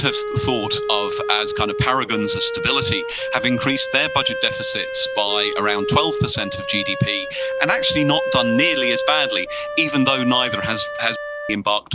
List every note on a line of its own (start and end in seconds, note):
0.00 2.07 G#4
2.07 3.12 A#4
3.17 5.26 C5
5.26 6.32 G#4
6.33 7.35 C#5
7.35 9.45 C5
9.45 11.56 D5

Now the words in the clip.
have thought of as kind of paragons of stability, have increased their budget deficits by around 12% of GDP and actually not done nearly as badly, even though neither has, has embarked